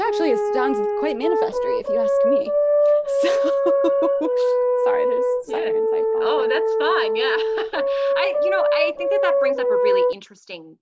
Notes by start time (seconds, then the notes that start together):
0.02 G#4
1.20 A4
1.52 B4
1.84 C#5
2.45 D5
3.04 C#5
4.22 B4
5.47 A4
7.72 C#5
8.33 D5
8.96 C#5
9.55 B4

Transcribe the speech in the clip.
actually is, sounds quite manifestory if you ask me. So sorry there's sirens yeah. oh that's fine yeah i you know i think that that brings up a really interesting